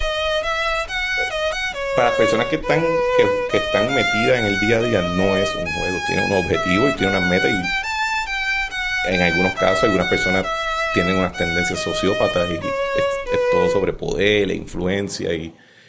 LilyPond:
\new Staff \with { instrumentName = "violin" } { \time 4/4 \tempo 4 = 138 dis''4 e''4 fis''4 dis''8 fis''8 | cis''2 b'2 | dis''4 f''4 fis''4 dis''4~ | dis''4 gis''2 e''4 |
fis''4. g''8 a''4 g''4 | fis''4 g''4 e''4 fis''4 | e''2 fis''4 dis''4~ | dis''4 cis''4. b'4. | }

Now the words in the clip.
Para personas que están, que, están metidas en el día a día, no es un juego. Tiene un objetivo y tiene una meta y en algunos casos algunas personas tienen unas tendencias sociópatas y es, todo sobre poder e influencia y